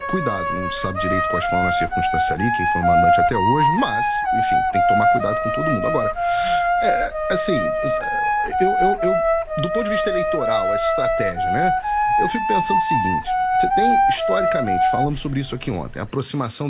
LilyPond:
\new Staff \with { instrumentName = "flute" } { \time 4/4 \tempo 4 = 127 cis''2 dis''4 f''4 | fis''4 gis''4 f''4 ais''4 | gis''4 fis''4 f''4 dis''4~ | dis''4 f''2 dis''4~ |
dis''4 gis''4 fis''4 e''4 | dis''2 e''2 | fis''4 gis''4 a''2 | fis''4 g''4 e''4 fis''4 | }